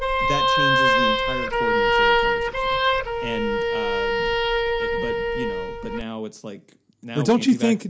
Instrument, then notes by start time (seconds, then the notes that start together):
oboe
0.00 C5
1.50 A#4
2.53 C5
3.05 A#4